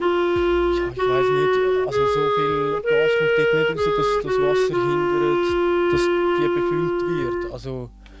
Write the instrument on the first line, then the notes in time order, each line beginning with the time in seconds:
clarinet
0.00 F4
0.96 F#4
1.88 G#4
2.83 A#4
3.75 G#4
4.24 F#4
4.70 F4